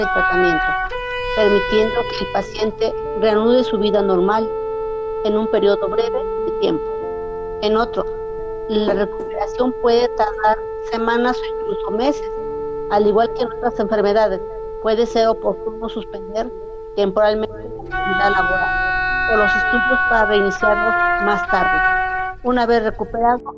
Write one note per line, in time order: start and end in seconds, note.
0.00 0.90 F#4
0.90 2.69 B4
2.69 17.90 A4
17.90 20.58 F#4
20.60 21.47 F4
21.47 22.36 F#4